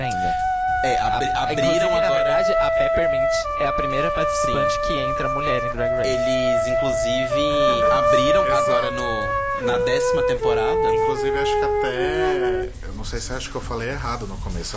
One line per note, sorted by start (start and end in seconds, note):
0.00 1.53 F#5
1.53 3.43 E5
3.43 5.74 D5
5.76 7.30 E5
7.30 8.83 D5
8.83 9.60 C#5
9.60 10.37 B4
10.40 11.14 A4
11.14 11.91 G#4
11.91 12.68 F#4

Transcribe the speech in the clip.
ainda. É, abri- abriram Inclusive, agora. Na verdade, a Peppermint é a primeira participante que entra mulher em Drag Race. Eles, inclusive, abriram agora no, na décima temporada. Inclusive, acho que até. Eu não sei se acho que eu falei errado no começo.